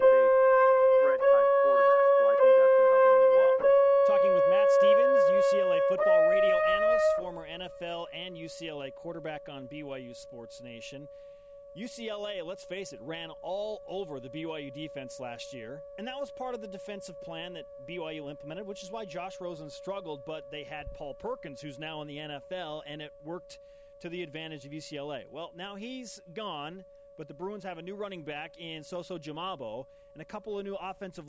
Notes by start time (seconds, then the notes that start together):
0.00 C5
1.19 C#5
2.39 C5
3.60 C#5
5.98 D#5
7.21 C#5